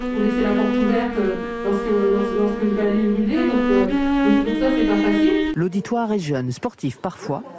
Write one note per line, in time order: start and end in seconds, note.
0.00 1.11 B3
1.11 3.33 A#3
3.33 3.89 B3
3.89 4.45 C#4
4.45 5.54 D#4